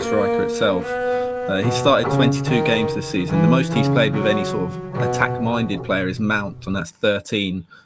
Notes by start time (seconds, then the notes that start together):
0.00 A#3
0.82 B3
1.63 B2
2.07 C#3
2.47 D#3
3.31 E3
3.73 C#3
4.14 F#3
4.95 B2